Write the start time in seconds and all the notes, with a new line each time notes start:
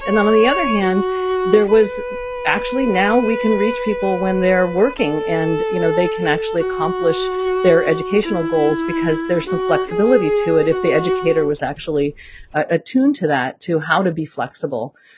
0.00 C#5
0.82 F#4
1.67 B4
4.96 A4
6.58 F#4
8.24 E4
9.46 F#4
9.89 G#4
10.70 F#4